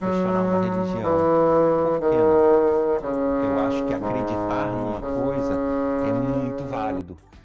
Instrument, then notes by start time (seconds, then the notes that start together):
bassoon
0.00 F#3
1.02 E3
2.00 D#3
3.01 C#3
4.00 G#2
5.00 C#3